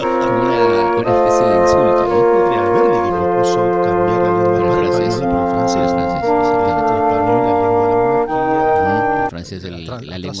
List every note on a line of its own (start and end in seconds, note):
0.00 0.53 C4
0.00 1.03 F4
0.00 1.02 A#4
0.00 1.03 C#5
0.54 1.03 A#3
1.02 2.06 A3
1.02 5.16 F4
1.02 2.05 C5
1.02 2.06 D#5
2.05 3.08 A#3
2.05 3.08 A#4
2.05 3.12 C#5
3.08 6.19 F3
3.08 6.20 A4
3.08 5.19 C5
5.19 6.22 C4
5.19 8.26 F5
6.20 6.72 A#3
6.20 8.26 D4
6.20 9.29 A#4
6.75 7.25 A3
7.25 8.28 A#3
8.26 9.29 D#3
8.26 8.78 D#4
8.26 9.29 G5
8.80 9.29 D4